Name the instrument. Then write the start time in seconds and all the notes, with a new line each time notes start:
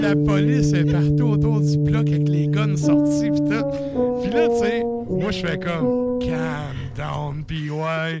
tuba
0.00 D3
2.82 D4
3.56 C#4
3.95 B3
4.31 A#3
5.09 F#3
5.79 B3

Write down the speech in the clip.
La police est partout autour du bloc avec les guns sortis, puis tout. Puis là, tu sais, moi, je fais comme calm down, puis ouais.